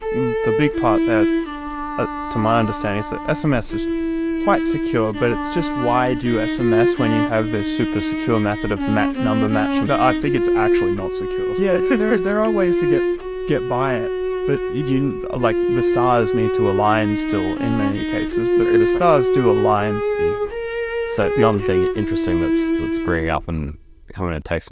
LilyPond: \new Staff \with { instrumentName = "viola" } { \time 4/4 \tempo 4 = 82 a'4 e'4 d'2~ | d'4 e'2 d'4~ | d'8 dis'8 f'8 d'8 dis'2 | cis'8 c'8 cis'8 dis'8 f'4 fis'4~ |
fis'4 f'4 fis'2~ | fis'4 f'4 fis'4 dis'4 | cis'8 dis'8 f'4 fis'4 gis'4 | ais'4 gis'8 fis'8 e'2 | }